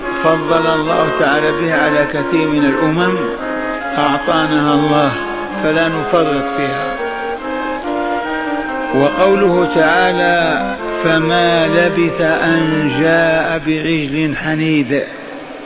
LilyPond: <<
  \new Staff \with { instrumentName = "flute" } { \time 4/4 \tempo 4 = 142 cis''2 dis''4 cis''4 | c''4 ais'4 c''4 cis''4 | dis''4 f''4 gis''4 g''4 | gis''2 fis''8 f''4.~ |
f''8 g''4 gis''4 f''4 g''8~ | g''4. f''2 g''8~ | g''8 f''4 dis''4 d''4.~ | d''4 c''4 ais'4 a'4 | }
  \new Staff \with { instrumentName = "oboe" } { \time 4/4 gis'4 ais'4 c''4 ais'4 | a'4 ais'4 a'4 ais'4 | gis'2. cis''4~ | cis''4 c''4. cis''4.~ |
cis''4. c''4 ais'4.~ | ais'8 c''2 ais'4.~ | ais'8 a'8 b'8 c''4 ais'4.~ | ais'4. a'4 g'4 fis'8 | }
  \new Staff \with { instrumentName = "clarinet" } { \time 4/4 f'2 fis'4 f'4 | dis'4 f'4 dis'4 f'4 | dis'4 cis'4 dis'4 cis'8 dis'8 | f'4 dis'4 gis'2~ |
gis'8 ais'4 dis'4 f'4 dis'8~ | dis'2~ dis'8 d'4 dis'8 | d'8 c'4 f'2 g'8~ | g'4. d'2~ d'8 | }
  \new Staff \with { instrumentName = "bassoon" } { \time 4/4 cis'4 ais4 a4 ais4 | c'4 cis'4 c'4 ais4 | c'4 cis'4 c'4 ais4 | gis4 g8 gis4 cis'4. |
c'8 ais4 c'4 d'4 dis'8 | d'8 c'8 ais8 gis8 f8 ais4 dis8~ | dis8 f8 g8 a4 ais4 g8~ | g8 f8 e8 fis8 g8 g,8 d4 | }
>>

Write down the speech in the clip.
فضل الله تعالى بها على كثير من الأمم أعطانها الله فلا نفرط فيها. وقوله تعالى فما لبث أن جاء بعجل حنيذ